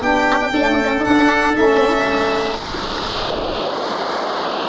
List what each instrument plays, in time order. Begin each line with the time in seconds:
0.00 tuba B3, saxophone D4, oboe G4, violin G5
0.52 saxophone A3, tuba C#4, oboe A4
1.01 saxophone D4, tuba D4, violin F#5
1.55 tuba A3, saxophone C#4, violin E5